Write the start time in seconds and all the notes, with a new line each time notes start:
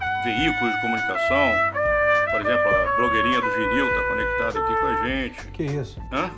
0.00 F#5
1.14 E5
1.73 D5
2.26 E5
2.43 D5
2.85 C#5
3.42 B4
4.54 A4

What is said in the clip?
veículos de comunicação. Por exemplo, a blogueirinha do vinil está conectada aqui com a gente. Que isso? Hã?